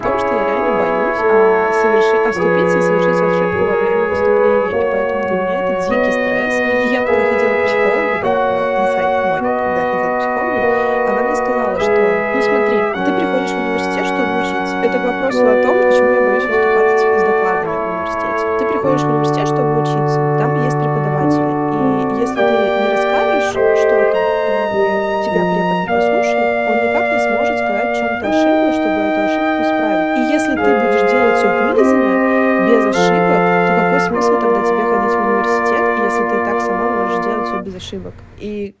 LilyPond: <<
  \new Staff \with { instrumentName = "trumpet" } { \time 4/4 \tempo 4 = 51 cis''1~ | cis''4 dis''4 e''4 fis''4 | dis''2 e''4 fis''4~ | fis''4 d''2 cis''4 |
d''2. g''4 | g'8 ais''4. f''2 | g''2 f''4 dis''4 | f''4 d''2. | }
  \new Staff \with { instrumentName = "horn" } { \time 4/4 gis'4 a'4 b'4 ais'8 b'8 | cis''4. b'4. cis''4 | b'2. ais'4~ | ais'4 fis'4 a'2~ |
a'2. d''4 | dis''2 d''2 | dis''2 c''2~ | c''4 ais'2. | }
  \new Staff \with { instrumentName = "trombone" } { \time 4/4 e'2 gis'2 | fis'2 gis'4 fis'4~ | fis'2 gis'4 cis'4~ | cis'4 b4 fis'4 e'4 |
fis'2. g'4 | c''4 ais'2.~ | ais'2 gis'4 g'4 | a'4 f'2. | }
  \new Staff \with { instrumentName = "tuba" } { \time 4/4 cis'8 b8 a4 f4 fis8 gis8 | ais8 fis8 b4 ais8 gis8 ais4 | b4 ais4 gis4 fis4~ | fis4 b4 a2 |
d2 d'8 c'8 ais4 | a4 g8 f8 ais2 | dis'2 gis8 ais8 c'4 | f4 ais2. | }
>>